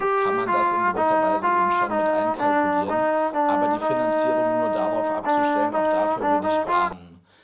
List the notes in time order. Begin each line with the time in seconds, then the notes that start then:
0.00 G4
0.47 F4
0.97 D#4
1.42 F4
1.90 D#4
2.39 D4
2.89 D#4
3.33 D4
3.80 D#4
5.25 D4
5.72 D#4
6.21 D4
6.42 D#4
6.67 F4